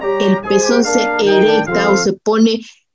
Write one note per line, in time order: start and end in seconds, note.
0.00 0.43 G3
0.00 0.43 G4
0.00 0.42 C#5
0.00 0.41 A#5
0.42 0.84 G#3
0.42 0.64 G#4
0.42 0.85 C5
0.42 0.72 G#5
0.64 0.84 G4
0.72 0.82 G5
0.83 1.21 A#3
0.83 1.25 D4
0.83 1.66 A#4
0.83 1.25 F5
1.21 1.63 D#3
1.21 1.66 G5
1.28 1.46 D#4
1.46 1.66 D4
1.66 2.06 F3
1.66 2.06 C4
1.66 2.06 A4
1.66 2.06 F5